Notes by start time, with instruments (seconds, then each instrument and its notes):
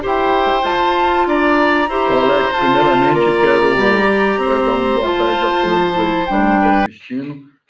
0.00 bassoon E4, clarinet G4, oboe C5, flute G5
0.62 clarinet F4, bassoon F4, flute A5
1.26 bassoon D4, oboe D5, flute A#5
1.88 bassoon E4, clarinet G4, oboe C5
2.52 bassoon F4, clarinet F4, flute A5
3.13 bassoon A#3, oboe D5, flute A#5
3.76 bassoon G3, clarinet G4
4.37 bassoon C4, oboe C5
5.02 bassoon F4, clarinet F4, flute A5
5.65 bassoon F3
5.93 clarinet E4
6.26 bassoon G3, clarinet D4, flute G5
6.61 oboe B4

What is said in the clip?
como que você está? Alex, primeiramente quero é, dar uma boa tarde a todos aí que estão nos assistindo,